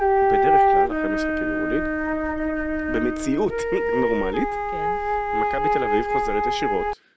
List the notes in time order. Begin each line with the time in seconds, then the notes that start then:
0.00 G4
0.88 D#4
3.49 A#4
4.33 G#4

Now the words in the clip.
בדרך כלל, אחרי משחקי יורוליג, במציאות נורמלית, כן. מכבי תל אביב חוזרת ישירות